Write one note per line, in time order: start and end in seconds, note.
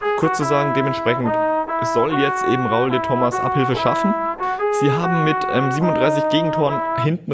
0.01 0.22 G#4
0.23 0.41 F#4
0.41 1.24 E4
1.25 1.67 D#4
1.67 2.09 E4
2.10 2.90 F#4
2.90 3.31 E4
3.31 3.73 F#4
3.75 4.38 E4
4.39 4.59 F#4
4.59 5.00 G#4
5.02 5.81 F#4
5.81 6.65 D#4
6.68 7.09 E4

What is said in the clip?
kurz zu sagen, dementsprechend soll jetzt eben Raul de Thomas Abhilfe schaffen. Sie haben mit ähm, 37 Gegentoren hinten